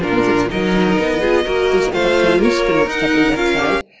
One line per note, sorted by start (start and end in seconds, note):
0.00 0.51 A#2
0.00 0.48 D4
0.00 0.48 F4
0.00 0.49 A#4
0.50 0.97 F#3
0.50 1.21 D#4
0.50 1.20 A#4
0.50 1.93 D#5
0.97 1.45 B3
1.20 1.45 F4
1.20 1.44 G#4
1.44 1.92 A#3
1.44 1.91 F#4
1.44 1.92 A#4
1.91 2.39 A3
1.91 2.86 F4
1.91 2.38 C5
1.91 2.40 F5
2.38 2.86 A#3
2.38 3.81 A#4
2.38 2.89 C#5
2.86 3.33 D#4
2.86 3.35 D#4
2.86 3.36 F#5
3.35 3.81 C#4
3.35 3.58 F4
3.35 3.81 F5
3.58 3.81 G4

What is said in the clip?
positiven Psychologie, die ich einfach für mich genutzt habe in der Zeit,